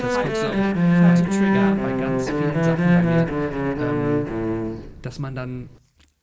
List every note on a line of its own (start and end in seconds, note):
0.00 0.25 B3
0.27 0.52 A3
0.54 0.75 G3
0.75 1.25 F3
1.27 1.76 G3
1.76 2.26 C3
2.30 2.53 D3
2.53 2.78 E3
2.78 3.03 F3
3.03 3.28 E3
3.29 3.52 D3
3.52 3.75 C#3
3.75 4.25 D3
4.28 4.78 A2